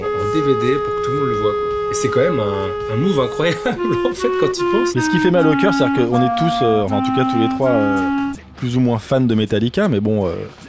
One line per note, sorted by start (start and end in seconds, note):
0.00 3.76 G#4
3.76 4.14 F4
4.16 4.54 F#4
4.55 4.93 F4
4.93 5.31 D#4
5.32 6.08 C#4
6.09 6.85 A#3
6.86 7.61 C4
7.61 8.35 C#4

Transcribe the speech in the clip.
en DVD pour que tout le monde le voit, quoi. Et c'est quand même un, un move incroyable, en fait, quand il pense. Mais ce qui fait mal au cœur, c'est qu'on est tous, euh, enfin en tout cas tous les trois, euh, plus ou moins fans de Metallica, mais bon, euh,